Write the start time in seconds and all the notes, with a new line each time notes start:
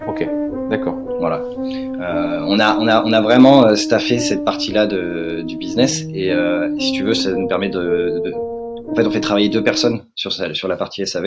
0.00 D#4
0.25 D4
0.52 C4
1.05 B3
1.55 C4
2.10 D4
2.58 D#4
4.16 D4
4.71 D#4
5.74 D#3
6.26 D4
6.77 C4
7.31 A#3
7.84 A3
8.32 A#3
8.87 D#4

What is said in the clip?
Ok, d'accord. Voilà. Euh, on a on a on a vraiment euh, staffé cette partie-là du business et, euh, si tu veux, ça nous permet de, de, en fait, on fait travailler deux personnes sur sur la partie SAV.